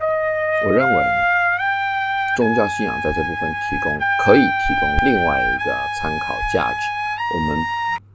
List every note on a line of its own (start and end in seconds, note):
0.00 0.79 D#5
0.79 1.58 F5
1.58 2.38 G5
2.40 3.99 G#5
3.99 5.58 G5
5.58 7.17 G#5
7.17 7.97 A#5